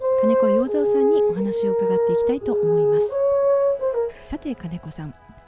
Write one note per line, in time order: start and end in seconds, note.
0.00 0.66 C5
0.66 1.35 G#4
1.36 2.40 A#4
2.41 3.09 G#4
3.09 3.78 C#5
3.79 3.94 C5
3.94 4.11 A#4